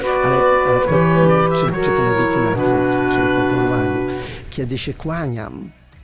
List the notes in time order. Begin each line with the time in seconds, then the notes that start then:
0.00 B3 F#4 B4 D5
0.86 E3 G4 C#5
1.28 D5
1.49 E5
1.70 F#3 F#4 A#4 C#5
2.12 E4
2.53 B2 D4 F#4 B4